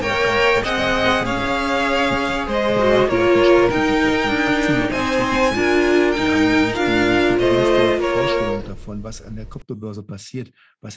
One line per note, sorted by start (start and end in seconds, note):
0.00 0.61 A#3
0.00 0.62 A#4
0.00 0.62 C#5
0.00 0.62 G5
0.62 1.25 C4
0.62 2.78 G#4
0.62 1.24 D#5
0.62 1.25 F#5
1.25 2.47 C#4
1.25 2.47 C#5
1.25 2.47 F5
2.47 3.07 G#3
2.47 3.08 C5
2.47 3.08 D#5
2.79 3.09 F#4
3.07 3.69 A#3
3.07 3.70 F4
3.07 4.90 A#4
3.07 3.69 C#5
3.69 5.53 D#4
3.69 4.28 D#4
3.69 4.91 G5
4.28 4.89 D4
4.90 5.54 C4
4.90 5.51 C5
4.90 6.11 G#5
5.54 6.16 D4
5.54 6.15 F4
5.54 7.39 A#4
6.11 6.74 D#4
6.11 6.78 D#4
6.11 6.72 G5
6.74 7.38 D4
6.74 8.58 F4
6.74 7.36 F5
7.38 7.98 A3
7.38 7.98 C5
7.38 8.00 D#5
7.98 8.59 A#3
7.98 8.60 A#4
7.98 8.62 C#5